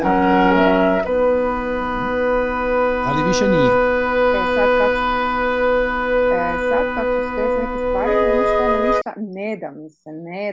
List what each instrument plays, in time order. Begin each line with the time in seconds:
0.00 bassoon F#3, clarinet C#4, oboe A#4, flute F#5
0.54 flute E5
1.00 bassoon B3, clarinet D#4, oboe B4, flute F#5
8.02 clarinet G#4, flute D#5